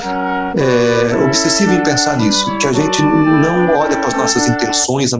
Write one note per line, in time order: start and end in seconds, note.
0.00 0.55 F#3
0.00 0.55 C#4
0.00 0.54 A#4
0.00 0.54 F#5
0.55 1.08 B3
0.55 1.09 F#4
0.55 1.09 B4
0.55 1.10 D5
1.08 1.62 C#4
1.08 1.62 E4
1.08 2.17 A4
1.08 1.64 E5
1.62 2.43 D4
1.62 2.16 D4
1.62 2.17 F#5
2.16 2.70 G3
2.16 2.46 B4
2.16 2.71 B5
2.44 2.70 E4
2.44 2.73 C#5
2.70 2.99 F#3
2.70 3.24 F#4
2.70 3.78 D5
2.70 3.24 A5
2.99 3.24 G3
3.24 3.51 A3
3.24 3.55 E4
3.24 4.32 G5
3.52 3.79 B3
3.52 3.78 D4
3.78 4.08 C#4
3.78 4.06 E4
3.78 4.86 A4
4.07 4.33 A3
4.07 4.34 C#4
4.32 4.87 D4
4.32 4.86 F#5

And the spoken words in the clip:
é, obsessivo em pensar nisso, que a gente não olha para as nossas intenções na